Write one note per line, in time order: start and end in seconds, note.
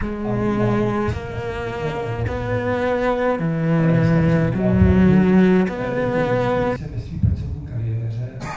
0.01 1.12 G#3
1.12 2.25 A#3
2.26 3.39 B3
3.39 4.52 E3
4.53 5.67 F#3
5.68 6.76 B3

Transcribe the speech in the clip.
a má ten příkaz vykonat nebo předat níž. Ale dneska přibývá opravdu e, jako lidi, kteří se ve své pracovní kariéře